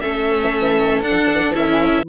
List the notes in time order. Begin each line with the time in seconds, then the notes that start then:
0.00 A3 C#4 A4 E5
1.01 D4 F#5
1.53 C#4 E4 E5